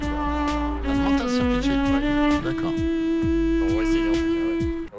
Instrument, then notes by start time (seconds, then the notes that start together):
viola
0.00 D4
0.84 C#4
1.21 B3
1.62 C#4
2.00 D4
2.42 E4